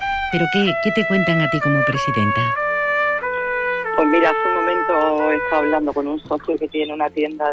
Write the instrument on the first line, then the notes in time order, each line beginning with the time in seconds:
trumpet
0.00 G5
0.31 F#5
0.66 E5
1.60 D5
1.93 C#5
2.55 D5
3.21 B4
3.84 A4
5.18 B4